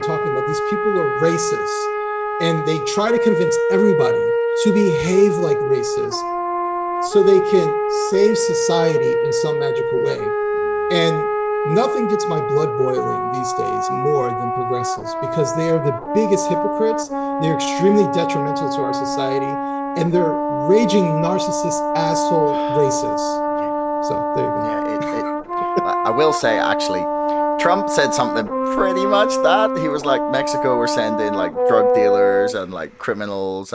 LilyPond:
\new Staff \with { instrumentName = "trombone" } { \time 4/4 \tempo 4 = 59 gis'2. ais'4~ | ais'4 gis'4 f'4 gis'4 | ais'2 gis'2~ | gis'8. fis'2 e'4 d'16~ |
d'8. cis'2. d'16~ | d'1~ | d'4 f'4 d'2 | c'4. d'4. b4 | }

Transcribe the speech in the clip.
talking about. These people are racist, and they try to convince everybody to behave like racists so they can save society in some magical way. Mm. And nothing gets my blood boiling these days more than progressives because they are the biggest hypocrites. They're extremely detrimental to our society and they're raging narcissist asshole racists. Yeah. So there you go. Yeah, it, it I will say actually Trump said something pretty much that he was like Mexico we're sending like drug dealers and like criminals